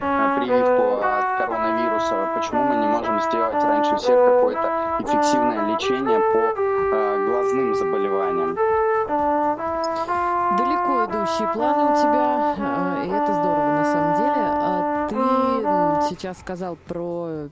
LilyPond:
\new Staff \with { instrumentName = "trombone" } { \time 4/4 \tempo 4 = 119 cis'4 b4 fis'4 e'4~ | e'4 d'4 e'4 d'4 | b4 e'4 d'4 e'8 g'8 | a'4 g'2.~ |
g'4 a'4 d'4 e'4 | f'2 e'4 d'4~ | d'4 cis'4 d'2~ | d'2 c'4 d'4 | }